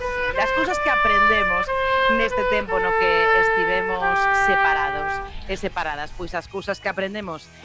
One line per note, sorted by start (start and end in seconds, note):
0.00 0.33 B4
0.33 0.67 C5
0.69 1.67 D5
1.67 2.30 C5
2.30 2.63 B4
2.68 3.99 A4
3.99 5.33 G4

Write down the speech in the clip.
das cousas que aprendemos neste tempo no que estivemos separados e separadas, pois as cousas que aprendemos